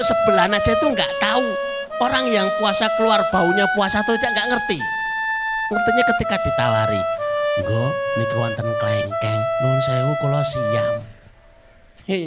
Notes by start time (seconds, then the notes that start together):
0.00 E5
0.48 D#5
0.91 C#5
1.89 D#5
2.83 E5
3.31 F#5
3.79 G#5
4.78 A5
5.72 F5
6.22 E5
7.18 D5
7.62 C#5
8.60 D5
9.09 E5
10.51 D5